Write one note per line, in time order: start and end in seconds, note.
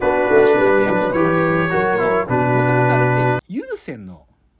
0.00 0.29 B3
0.00 1.15 D4
0.00 0.56 F#4
0.00 1.12 B4
0.29 0.57 A3
0.56 0.87 G3
0.56 1.70 B4
0.88 1.13 F#3
1.12 1.70 E3
1.12 1.70 G4
1.12 2.26 C#5
1.70 2.28 F#3
1.70 1.98 F#4
1.70 2.28 A#4
1.98 2.27 E4
2.27 3.39 B2
2.27 3.39 D4
2.27 3.39 F#4
2.27 3.39 B4